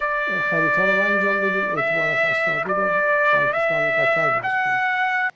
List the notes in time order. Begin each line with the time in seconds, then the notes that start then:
0.00 D5
1.76 E5
2.68 D5
3.52 E5
4.42 F#5